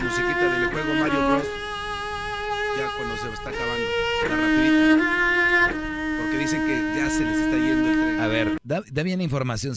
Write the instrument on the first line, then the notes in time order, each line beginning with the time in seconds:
cello
0.01 F4
0.74 D#4
1.07 C#4
1.39 G#4
3.53 A#4
4.29 D#4
4.98 F4
5.71 D#4